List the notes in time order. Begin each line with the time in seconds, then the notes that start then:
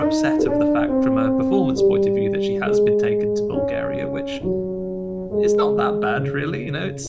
0.00 D#4
0.47 D4
0.87 C4
1.76 G3
2.64 G#3
3.53 C#4
4.43 F#3
5.30 G#3
6.17 C#3